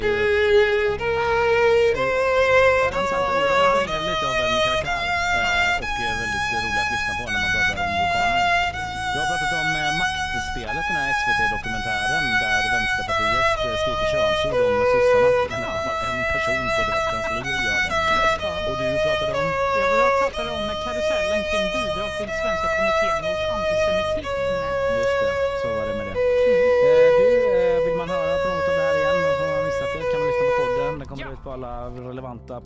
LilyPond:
\new Staff \with { instrumentName = "violin" } { \time 4/4 \tempo 4 = 62 gis'4 ais'4 c''4 cis''4 | dis''4 f''4 gis''4. fis''8 | f''4 fis''2 gis''4 | fis''4. e''8 dis''4 b'4 |
e''2 fis''8 e''8 dis''4 | cis''4 dis''2 e''4 | dis''4 cis''2 b'4~ | b'4 cis''2 b'4 | }